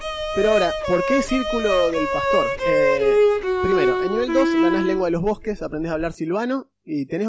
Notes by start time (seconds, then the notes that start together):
0.00 D#5
0.83 C#5
1.28 D#5
1.93 C#5
2.59 C5
2.99 G#4
3.42 F#4
4.26 E4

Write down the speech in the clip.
Pero ahora, ¿por qué Círculo del Pastor? Eh, Primero, en nivel 2 ganás lengua de los bosques, aprendés a hablar silvano y tenés